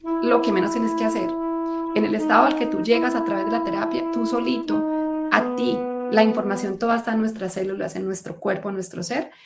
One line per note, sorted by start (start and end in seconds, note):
0.00 2.14 E4
2.15 2.86 D#4
2.87 4.65 E4
4.65 5.33 D#4
5.33 6.76 B3